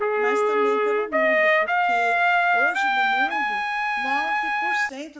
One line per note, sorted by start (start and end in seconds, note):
0.00 1.09 G#4
1.12 1.66 D#5
1.67 2.74 F5
2.74 3.29 G5
3.30 4.89 G#5